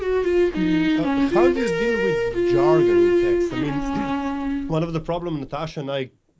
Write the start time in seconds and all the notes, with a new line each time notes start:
0.00 F#4
0.24 F4
0.54 D#4
1.03 C#4
1.30 F4
1.55 A#4
2.33 F4
3.51 D#4
3.66 C#4